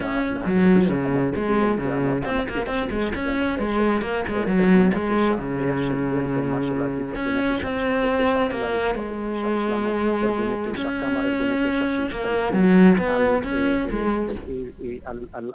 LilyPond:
\new Staff \with { instrumentName = "cello" } { \time 4/4 \tempo 4 = 134 cis'4 fis4 cis4 gis4 | cis4 c'8 ais8 c'8 gis8 cis'4 | gis4 ais8 gis8 fis4 gis4 | cis1 |
cis'4 c'2 ais4 | gis1 | cis'2. ais4 | fis4 b4 cis'4 gis4 | }